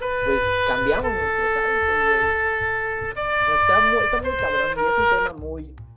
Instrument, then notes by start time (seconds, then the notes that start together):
oboe
0.00 B4
1.02 A4
3.15 D5
4.23 C5
4.76 A#4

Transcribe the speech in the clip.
pues cambiamos nuestros hábitos, güey. O sea, está muy, está muy cabrón y es un tema muy,